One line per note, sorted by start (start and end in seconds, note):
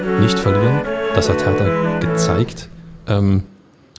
0.00 0.40 F#3
0.00 0.44 C#4
0.00 0.43 F#4
0.00 0.43 A4
0.43 0.85 G#3
0.43 0.84 B3
0.43 0.64 E4
0.43 0.84 B4
0.65 0.84 D4
0.84 1.64 A3
0.84 1.25 A3
0.84 1.24 C#4
0.84 1.23 C#5
1.23 1.63 D3
1.23 1.64 F#4
1.23 2.04 B4
1.63 2.03 E3
1.63 2.01 G#3
1.63 1.84 E4
1.84 2.01 D4
2.01 2.47 A2
2.01 2.42 E3
2.01 2.42 C#4
2.01 2.45 A4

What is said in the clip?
nicht verlieren. Das hat Hertha gezeigt. Ähm,